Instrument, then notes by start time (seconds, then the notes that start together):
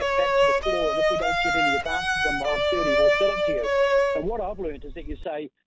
violin
0.00 C#5
0.62 D#5
1.21 F5
1.85 F#5
2.44 D5
3.63 C#5